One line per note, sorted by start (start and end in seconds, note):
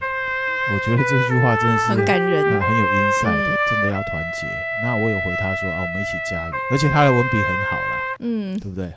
0.01 0.97 C5
0.97 1.29 B4
1.29 1.94 A4
1.97 2.60 G4
2.60 3.25 C5
3.25 3.90 D5
3.94 6.52 E5
6.52 8.15 C5